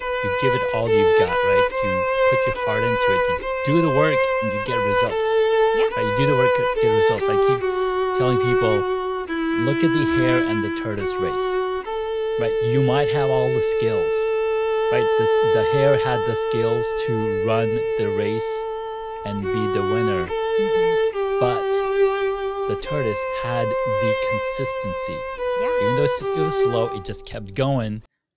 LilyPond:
\new Staff \with { instrumentName = "violin" } { \time 4/4 \tempo 4 = 71 b'4 a'8 b'8 c''4 b'4 | c''4. b'8 a'4 b'4 | a'8 g'8 fis'2 e'4~ | e'4 fis'4 a'2~ |
a'1~ | a'2. fis'4 | a'4 g'2 c''4~ | c''2 b'4 g'4 | }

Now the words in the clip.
you give it all you've got, right? You put your heart into it, you do the work and you get results. Yeah. Right? You do the work, get- results. I keep telling people look at the hare and the tortoise race. Right? You might have all the skills. Right? This, the hare had the skills to run the race and be the winner, Mhm. but the tortoise had the consistency Yeah. even though it's, it was slow it just kept going